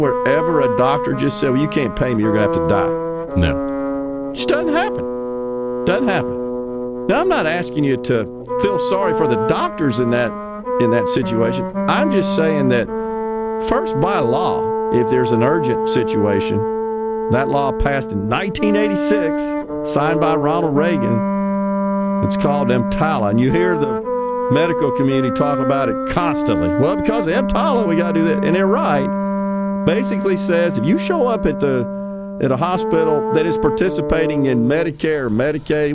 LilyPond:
\new Staff \with { instrumentName = "bassoon" } { \time 4/4 \tempo 4 = 55 b4 gis4 e4 cis4 | b,2.~ b,8. b16~ | b16 a8 gis4 b8 fis8 g4 a16~ | a1~ |
a4 d'4 d4 g4~ | g4. a8 b4 c'4 | d'4 g2.~ | g2 a4 d4 | }